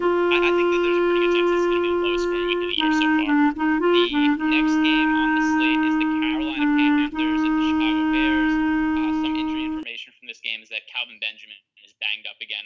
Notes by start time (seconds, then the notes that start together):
0.00 F4
2.77 D#4
3.24 D4
3.56 D#4
3.79 F4
4.10 D4
4.36 D#4
6.54 D4
7.12 D#4